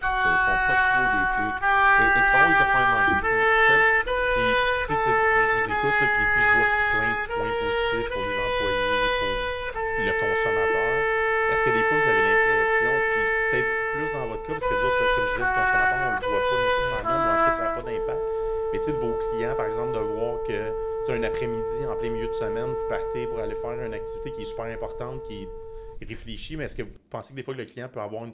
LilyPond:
\new Staff \with { instrumentName = "oboe" } { \time 4/4 \tempo 4 = 74 fis'2 g'2 | a'4 b'4 a'4 gis'4~ | gis'4 ais'4 b'2 | a'1~ |
a'2 b'4 fis'4 | b'4 e'4 a'2~ | a'1~ | a'1 | }